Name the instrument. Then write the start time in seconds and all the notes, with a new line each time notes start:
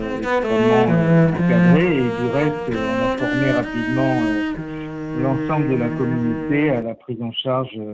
cello
0.01 C4
0.23 B3
0.42 A3
0.88 E3
1.37 F3
1.81 A#3
2.74 C4
3.18 D4
3.63 D#4
4.56 D#3